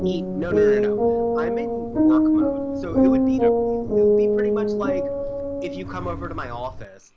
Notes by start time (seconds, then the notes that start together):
0.00 F#3
0.50 G#3
0.97 A#3
1.95 D#4
2.39 C#4
2.94 C4
3.38 A#3
3.89 G#3
4.83 C#4